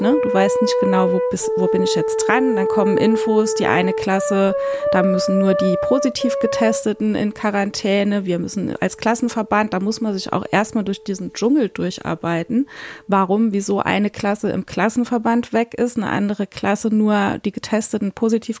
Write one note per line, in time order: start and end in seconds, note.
0.00 1.36 B4
1.40 4.12 A4
4.12 4.46 D5
4.47 4.79 C#5
4.79 6.15 D5
6.17 6.85 C#5
6.85 14.35 A4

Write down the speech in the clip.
Ne? Du weißt nicht genau, wo, bis, wo bin ich jetzt dran. Dann kommen Infos, die eine Klasse, da müssen nur die positiv getesteten in Quarantäne. Wir müssen als Klassenverband, da muss man sich auch erstmal durch diesen Dschungel durcharbeiten. Warum, wieso eine Klasse im Klassenverband weg ist, eine andere Klasse nur die getesteten, positiv